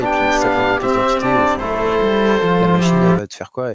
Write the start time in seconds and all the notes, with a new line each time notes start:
0.00 B3 D4 G4 G5
0.40 F5
0.80 C4 E5
1.20 D4 D5
1.58 A3 E4 A4 C5
2.01 G3
2.40 F3 F4
2.78 E4 G4